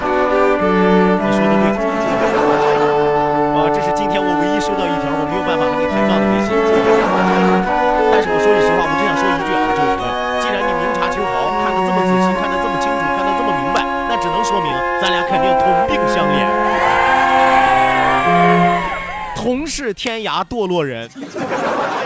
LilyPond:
<<
  \new Staff \with { instrumentName = "flute" } { \time 4/4 \tempo 4 = 102 d''2 e''2 | fis''1~ | fis''2 e''2 | fis''2 gis''2 |
fis''4 gis''2 ais''4~ | ais''4 gis''2. | ais''4 gis''4 g''4 gis''4~ | gis''4 g''2 f''4 | }
  \new Staff \with { instrumentName = "violin" } { \time 4/4 fis'8 g'8 a'4 b'4 a'4~ | a'1~ | a'4 b'2 a'4 | ais'4 b'8 a'8 gis'4 cis''8 b'8 |
ais'4 dis''4 cis''2~ | cis''1~ | cis''4 c''2.~ | c''2~ c''8 ais'8 gis'4 | }
  \new Staff \with { instrumentName = "trombone" } { \time 4/4 d'2. cis'4 | d'1~ | d'2. cis'4~ | cis'4 d'4 dis'4 f'4 |
fis'2 f'4 fis'4~ | fis'4 f'2.~ | f'2 e'4 f'4~ | f'2 e'4 f'4 | }
  \new Staff \with { instrumentName = "cello" } { \time 4/4 b4 fis4 g4 a4 | d2. d'4 | cis'4 b4 g4 a4 | fis4 b4 c'4 cis'4 |
dis'8 cis'8 b2 ais8 gis8 | fis4 cis'2. | ais4 f'4 c'8 ais8 gis8 g8 | gis8 ais8 c'4 c4 f4 | }
>>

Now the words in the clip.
你说的对，啊，这是今天我唯一收到一条我没有办法和你抬杠的微信。”但是我说句实话，我只想说一句啊，这位朋友，既然你明察秋毫，看得这么仔细，看得这么清楚，看得这么明白，那只能说明咱俩肯定同病相怜，同是天涯堕落人，